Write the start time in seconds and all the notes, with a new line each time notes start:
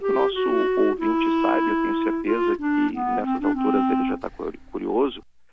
0.00 G4
0.32 F#4
0.97 E4
2.24 F4
2.58 D4
2.92 B3
3.22 C4
3.39 D4
3.53 C4